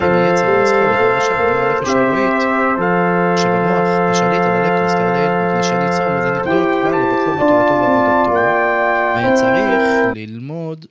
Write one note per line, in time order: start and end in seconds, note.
0.00 0.45 F3
0.00 1.83 A4
0.00 7.36 C5
0.00 1.82 F5
0.45 0.91 G3
0.92 1.37 A3
1.37 1.83 A#3
1.83 2.77 C4
1.83 2.76 G4
1.83 2.79 E5
2.77 6.45 F3
2.77 6.46 A4
2.77 6.45 F5
6.45 7.37 E4
6.45 7.39 G4
6.45 6.91 G5
6.92 8.30 A5
7.37 7.85 D4
7.37 9.22 F4
7.37 9.22 D5
7.85 8.30 C4
8.30 9.22 A#3
8.30 10.14 G5
9.22 10.14 C4
9.22 10.14 E4
9.22 9.68 C5
9.68 10.14 A#4